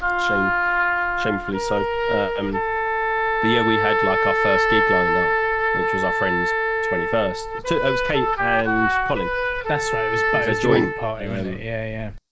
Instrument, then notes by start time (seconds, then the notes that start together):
oboe
0.00 F4
1.52 A#4
2.52 A4
7.64 B4
8.13 A4
8.36 G4
8.65 F#4
9.14 B4
9.64 A4